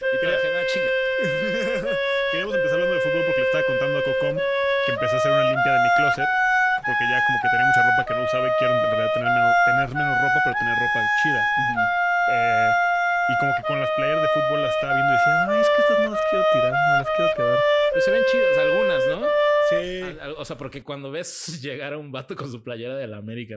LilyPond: \new Staff \with { instrumentName = "clarinet" } { \time 4/4 \tempo 4 = 97 c''2. cis''4 | c''2. cis''4 | dis''4 f''4 fis''4 gis''4 | fis''4 dis''2 f''4 |
fis''4 gis''2 f''4~ | f''2 dis''2 | f''4 d''4 dis''4 f''8 dis''8 | d''4 c''2 d''4 | }